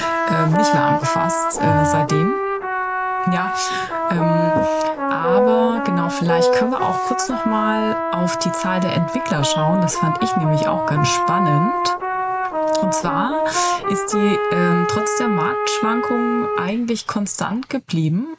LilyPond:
\new Staff \with { instrumentName = "trombone" } { \time 4/4 \tempo 4 = 115 e'4 d'4 e'4 d'4 | g'4 fis'2~ fis'8 e'8 | dis'4. cis'8 b4 cis'4 | b4 fis'4 e'2~ |
e'2 dis'4 f'8 fis'8 | dis'4 f'2 fis'4 | dis'4 cis'8 dis'8 f'8 g'8 gis'4~ | gis'1 | }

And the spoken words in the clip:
ähm, nicht mehr angefasst äh, seitdem. Ja, ähm, aber genau, vielleicht können wir auch kurz noch mal auf die Zahl der Entwickler schauen. Das fand ich nämlich auch ganz spannend. Und zwar ist die ähm, trotz der Marktschwankungen eigentlich konstant geblieben.